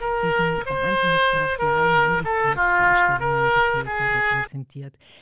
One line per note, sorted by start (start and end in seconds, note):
0.00 0.64 A#4
0.65 1.58 C5
1.58 2.22 A#4
2.24 2.56 A4
2.56 3.19 F4
3.19 3.83 A#4
3.86 4.47 G#4